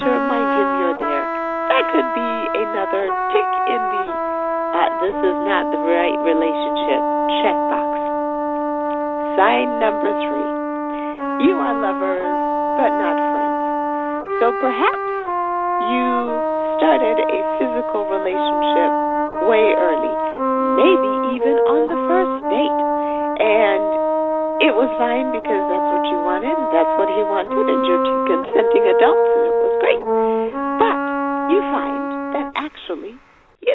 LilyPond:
\new Staff \with { instrumentName = "trombone" } { \time 4/4 \tempo 4 = 59 cis'4 e'2 fis'4 | e'4 d'2.~ | d'2. cis'4 | d'2 g'4 f'4 |
dis'2 d'4 dis'4 | c'4 ais8 c'8 d'4 dis'4~ | dis'4 d'4 dis'4 c'4 | ais4. a8 cis'2 | }